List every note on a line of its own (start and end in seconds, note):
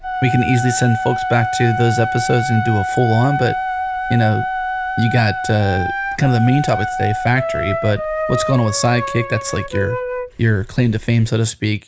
0.00 5.57 F#5
5.57 6.16 G5
6.18 7.34 F#5
7.34 7.93 E5
7.95 8.52 D#5
8.52 9.70 C#5
9.71 10.29 B4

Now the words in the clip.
we can easily send folks back to those episodes and do a full on, but you know, you got uh, kind of the main topic today, Faktory. But what's going on with Sidekiq? That's like your your claim to fame, so to speak.